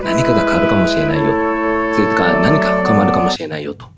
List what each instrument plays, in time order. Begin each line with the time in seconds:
0.00 bassoon G#3, clarinet E4, oboe B4, flute E5
1.12 bassoon A3, oboe A4, flute C#5
2.23 bassoon F#3, clarinet A3, flute D5
2.81 clarinet B3